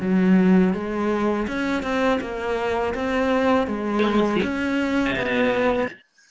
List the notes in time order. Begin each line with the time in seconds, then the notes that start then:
0.00 F#3
0.73 G#3
1.47 C#4
1.82 C4
2.20 A#3
2.94 C4
3.67 G#3
4.42 C#4
5.16 B3